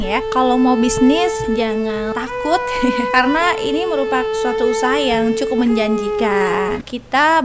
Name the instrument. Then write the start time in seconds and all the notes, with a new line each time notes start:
violin
0.02 A4
2.26 B4
3.39 A4
5.67 G#4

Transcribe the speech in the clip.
ya, kalau mau bisnis jangan takut karena ini merupakan suatu usaha yang cukup menjanjikan. Kita